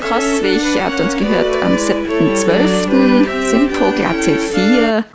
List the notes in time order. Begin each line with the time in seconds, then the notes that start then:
0.00 C#4 A4 E5
0.40 D4 F#5
0.61 B4
0.84 A#3 C#4 C#5
1.21 B3 F#4 D5
1.28 B4
1.42 A3
1.63 G#3 E4
2.07 A3 A4 C#5
2.25 G3
2.45 F#3 D4 D5
2.84 G3 G4 B4
3.26 C4 E5
3.69 B3 D4 G5
4.08 C#4 E4 A4
4.52 D4 F5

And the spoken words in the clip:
Koswig. Er hat uns gehört am 7.12. Simpo glatte 4